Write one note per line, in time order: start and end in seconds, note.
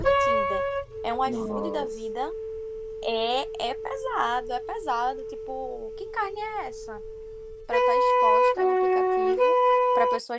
0.03 0.84 C#5
0.84 7.70 A4
7.70 8.53 B4
8.53 9.36 F#4
9.36 10.19 B4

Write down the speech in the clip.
o Tinder é um iFood da vida, é, é pesado, é pesado. Tipo, que carne é essa? Para estar exposta em um aplicativo, para a pessoa